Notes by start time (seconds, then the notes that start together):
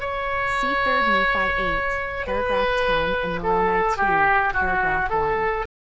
0.00 C#5
2.26 B4
3.43 A4
3.97 G4
4.53 F#4
5.09 A4